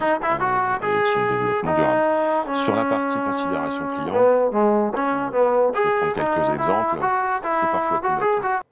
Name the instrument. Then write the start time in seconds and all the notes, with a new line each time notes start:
trombone
0.00 D#4
0.22 E4
0.40 F#4
0.82 G#4
1.66 D#4
2.45 C#4
4.13 B3
4.51 G#3
4.95 C#4
5.32 B3
5.74 G#4
6.18 D#4
6.57 E4
7.01 F#4
7.43 E4
8.02 F#4
8.20 G#4
8.42 F#4